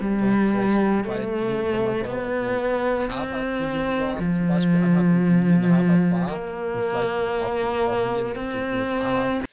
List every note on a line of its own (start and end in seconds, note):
0.00 1.03 G3
1.03 2.04 A3
2.04 3.09 B3
3.09 4.14 C4
4.18 6.28 F3
6.28 8.35 A#3
8.35 9.40 C4